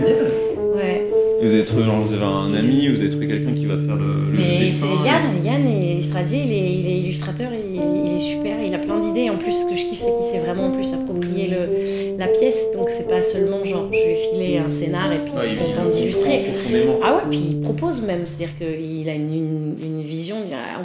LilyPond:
\new Staff \with { instrumentName = "tuba" } { \time 4/4 \tempo 4 = 108 a4 gis4 a4 a,4 | d1~ | d1~ | d2 d'2 |
e'4 f'4 ais4 c'4 | f4 g4 a4 ais8 a8 | g4 a4 d4 d'8 cis'8 | b8 a8 g4 a4 d4 | }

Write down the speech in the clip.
Oh, Génial. Ouais. Et vous avez trouvé, genre, vous avez un ami, vous avez trouvé quelqu'un qui va faire le, le Mais dessin. c'est Yann, Yann est Stradier, il est, il est illustrateur, il, il est super, il a plein d'idées. En plus, ce que je kiffe, c'est qu'il s'est vraiment en plus approprié le, la pièce. Donc, c'est pas seulement genre, je ai filé un scénar et puis Ouais, il se contente il d'illustrer. profondément. Ah ouais, puis il propose même, c'est-à-dire qu'il a une, une, une vision, Ah, on